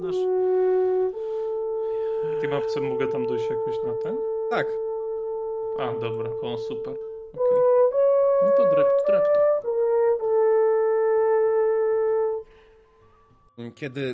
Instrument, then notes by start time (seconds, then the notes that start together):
horn
0.00 F#4
1.13 A4
7.36 B4
7.91 C#5
9.04 D5
9.63 A#4
10.19 A4